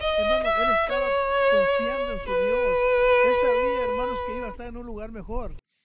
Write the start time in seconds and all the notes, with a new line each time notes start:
0.00 D#5
0.43 E5
0.89 C#5
2.25 B4